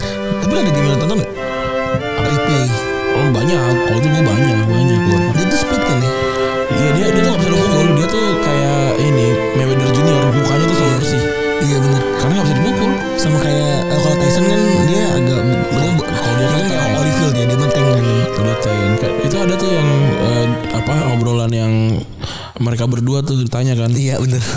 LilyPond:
<<
  \new Staff \with { instrumentName = "violin" } { \time 4/4 \tempo 4 = 90 d''2 e''4 f''4 | g''4 a''4 g''4 a''4 | g''8 f''8 e''4 f''8 e''8 d''4 | e''4 c''4. d''4 e''8~ |
e''8 fis''4 g''2~ g''8~ | g''8 a''2~ a''8 f''4 | g''2 d''4 dis''4 | f''8 dis''8 d''4 dis''4 f''4 | }
  \new Staff \with { instrumentName = "violin" } { \time 4/4 b'2 c''4 d''4 | c''1 | d''4 c''4. a'8 b'4~ | b'4. a'4 g'4 e'8~ |
e'8 a'4 g'4 b'4 c''8~ | c''1 | d''4 dis''4 d''4 c''4~ | c''4 ais'2. | }
  \new Staff \with { instrumentName = "viola" } { \time 4/4 g'2. a'4 | g'4 f'4 e'4 f'4 | d'4 g'4 c'4 g'8 f'8 | e'2~ e'8 d'4 a8~ |
a8 d'2. e'8~ | e'8 f'2.~ f'8 | d'4 c'4 g'2 | f'2 dis'2 | }
  \new Staff \with { instrumentName = "cello" } { \time 4/4 g2 c'4 d'4 | e'4 f'4 c'4 f4 | b4 c'4 a8 f8 g4 | gis4 a4. b4 cis'8~ |
cis'8 d'4 b4 g4 c'8~ | c'8 f2~ f8 ais4 | b4 c'4 b4 c'8 ais8 | a4 ais8 gis8 g8 dis8 ais,4 | }
>>